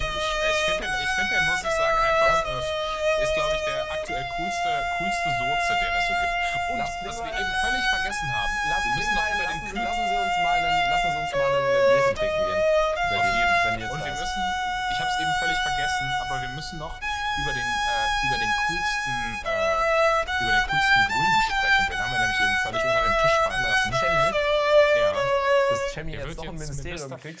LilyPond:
\new Staff \with { instrumentName = "violin" } { \time 4/4 \tempo 4 = 74 dis''4 fis''4 e''4 dis''4~ | dis''4 f''2.~ | f''4 fis''4 gis''2 | f''2 cis''4 dis''4 |
f''4 fis''2.~ | fis''4 gis''2. | e''4 fis''8 g''8 a''8 g''8 fis''4 | e''4 fis''8 e''8 d''4 cis''4 | }